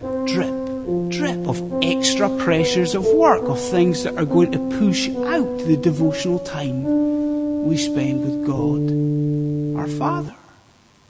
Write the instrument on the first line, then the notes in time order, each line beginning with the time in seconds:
tuba
0.02 C4
0.86 F3
1.69 C4
2.56 B3
3.02 A3
3.40 B3
4.28 C4
5.14 B3
5.98 C#4
6.83 D4
8.55 D3